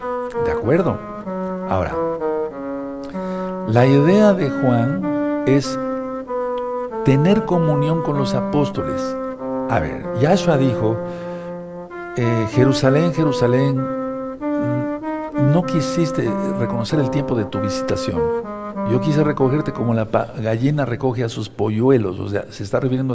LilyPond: \new Staff \with { instrumentName = "bassoon" } { \time 4/4 \tempo 4 = 96 b8 ais8 gis4 fis4 e8 dis8 | cis4 fis4 b4 cis'4 | d'4 c'4 b4 a4 | b4 g4 c'4 c4 |
f2. f'8 e'8 | d'8 c'8 b4 c'4 d'4 | dis'8 d'8 c'4 g4 c4 | c'4 ais8 gis8 g4 gis4 | }